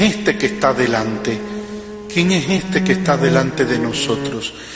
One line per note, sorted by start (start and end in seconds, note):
0.00 2.59 G#3
2.62 3.03 F#3
3.03 3.47 E3
3.49 3.92 D#3
3.94 4.34 C#3